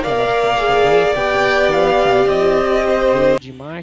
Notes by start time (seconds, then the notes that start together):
0.00 A#3 A#4 D5 F5
0.57 G#4
1.15 B3 G4 G5
1.72 F5
2.25 C4 D#5
2.88 C5